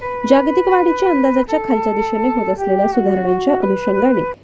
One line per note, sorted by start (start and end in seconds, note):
0.00 1.45 B4
1.47 2.56 A4
2.57 2.92 G4
2.92 3.61 F#4
3.61 4.34 B4